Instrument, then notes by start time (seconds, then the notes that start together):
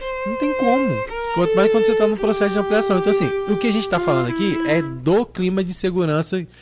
violin
0.00 C5
1.09 A#4
1.43 A4
2.17 G4
3.94 F4
4.27 E4